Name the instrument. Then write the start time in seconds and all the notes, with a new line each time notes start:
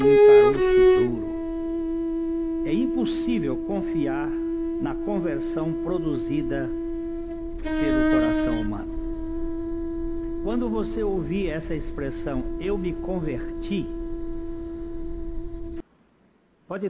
viola
0.00 G#4
0.55 F#4
1.07 E4
7.64 D#4
8.71 E4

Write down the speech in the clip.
um caroço duro. É impossível confiar na conversão produzida pelo coração humano. Quando você ouvir essa expressão, eu me converti, pode